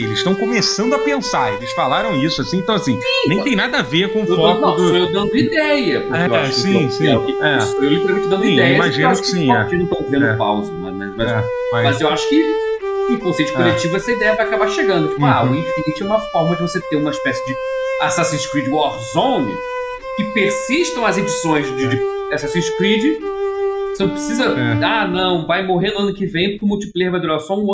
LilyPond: \new Staff \with { instrumentName = "violin" } { \time 4/4 \tempo 4 = 75 g'4 a'8 b'8 c''4 b'4~ | b'4 a'2 g'4~ | g'1~ | g'2 b'4 a'4 |
g'8 c''4 b'8 g'4 c''4 | d''4 c''2. | b'4 c''4 b'4 g'4 | a'4 g'4 d'2 | }